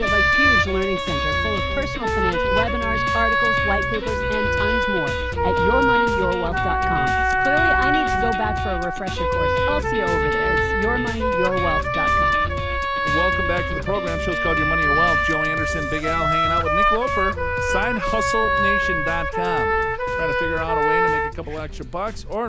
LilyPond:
\new Staff \with { instrumentName = "oboe" } { \time 4/4 \tempo 4 = 90 d''4 cis''2 a'8 b'8 | cis''2 b'2 | ais'4.~ ais'16 fis'2~ fis'16~ | fis'4.~ fis'16 b'4 a'4~ a'16~ |
a'8. b'8 cis''8 d''4 cis''4~ cis''16~ | cis''8. d''2.~ d''16 | e''4 d''8 cis''8 b'4 cis''4~ | cis''4 a'4 b'4 a'4 | }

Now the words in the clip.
of a huge learning center full of personal finance webinars, articles, white papers, and tons more at yourmoneyyourwealth.com. Clearly, I need to go back for a refresher course. I'll see you over there. It's yourmoneyyourwealth.com. Welcome back to the program. Show's called Your Money, Your Wealth. Joe Anderson, Big Al, hanging out with Nick Loper, SideHustleNation.com trying to figure out a way to make a couple extra bucks or